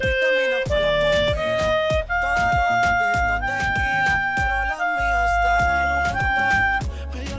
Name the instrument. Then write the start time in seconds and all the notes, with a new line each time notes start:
clarinet
0.00 C5
0.69 D5
1.35 D#5
2.08 F5
3.40 G5
4.78 F5
6.13 G5